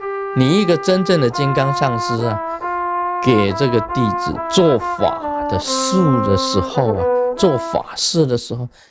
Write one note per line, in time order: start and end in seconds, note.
0.00 1.29 G4
1.32 2.19 F4
2.20 2.61 E4
2.61 3.47 F4
3.49 3.88 E4
3.88 4.32 F4
4.35 4.78 E4
4.79 4.99 F4
4.99 5.21 E4
5.21 5.64 D4
5.64 6.72 C4
6.72 6.82 B3
6.83 6.94 A3
6.95 7.36 B3
7.36 7.79 E4